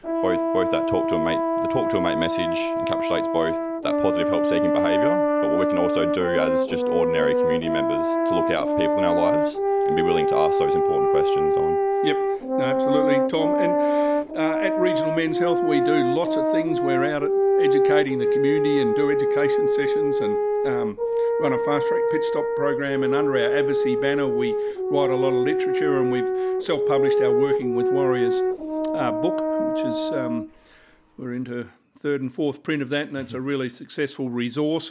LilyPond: \new Staff \with { instrumentName = "horn" } { \time 4/4 \tempo 4 = 63 e'1 | d'2~ d'8 c'8 b4 | e'4 d'4 g'2~ | g'4 c'4 d'4 dis'4 |
f'4 dis'8 f'8 g'4 gis'4~ | gis'2 ais'2 | gis'2 fis'2 | gis'4 fis'4 dis'2 | }